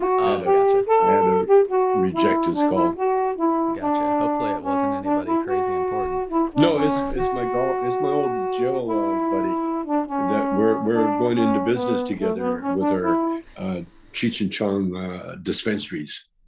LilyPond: \new Staff \with { instrumentName = "saxophone" } { \time 4/4 \tempo 4 = 143 fis'4 g'4 a'4. g'8 | fis'4 e'4 d'8 e'8 fis'4 | e'4 d'2 cis'4 | d'8 e'8 fis'2 e'8 d'8 |
cis'4 fis'2.~ | fis'4 e'2~ e'8 d'8 | cis'2 d'4 cis'4 | b4 a8 b8 cis'8 d'8 e'4 | }